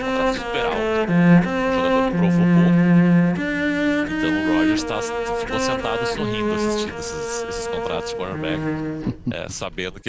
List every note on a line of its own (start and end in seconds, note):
0.00 0.35 C4
0.37 0.72 A#3
0.73 1.07 A3
1.07 1.43 F3
1.44 2.11 C4
2.11 3.35 F3
3.36 4.07 D4
4.07 4.77 D#4
4.77 5.48 A#3
5.48 5.79 C4
5.79 6.15 A#3
6.17 6.87 G#3
6.90 8.31 A#3
8.31 9.02 D#3